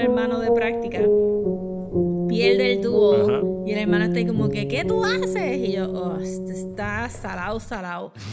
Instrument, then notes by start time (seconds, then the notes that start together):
tuba
0.00 B3
0.44 A#3
0.96 G#3
1.43 F#3
1.94 F3
2.41 G3
2.90 G#3
3.39 F#3
3.85 F3
4.36 C#3
4.82 F#3